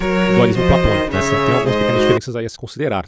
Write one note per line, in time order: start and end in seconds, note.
0.00 0.55 F#3
0.00 1.09 F#4
0.00 0.53 A#4
0.00 0.54 C#5
0.54 0.83 F3
0.54 1.09 C5
0.54 1.10 D#5
0.83 1.07 D#3
1.07 1.62 C#3
1.07 1.66 C#5
1.07 1.65 E5
1.13 1.93 G#4
1.63 2.18 G#2
1.63 2.18 C5
1.63 2.18 D#5
1.93 2.18 F#4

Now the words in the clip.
e dualismo platônico. Né? Tem algumas pequenas diferenças aí a se considerar.